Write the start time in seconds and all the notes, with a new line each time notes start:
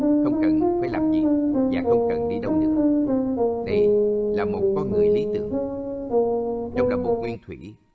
0.00 D4
0.31 D#4
0.60 F4
0.92 D#4
1.22 D4
1.54 C4
1.84 A#3
2.46 D#4
2.76 D4
3.06 C4
3.37 A#3
3.68 G#3
4.59 G3
4.90 G#3
5.50 C#4
6.10 A#3
6.75 B3
7.05 A#3